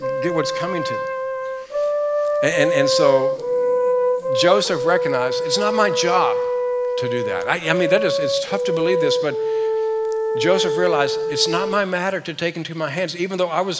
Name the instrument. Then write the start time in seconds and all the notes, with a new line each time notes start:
horn
0.00 C5
1.70 D5
2.52 C5
3.38 B4
4.21 C5
4.65 B4
7.61 C#5
8.47 B4
9.27 A4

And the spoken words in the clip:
get what's coming to them. And, and, and so Joseph recognized it's not my job to do that. I, I mean, that is, it's tough to believe this, but Joseph realized it's not my matter to take into my hands, even though I was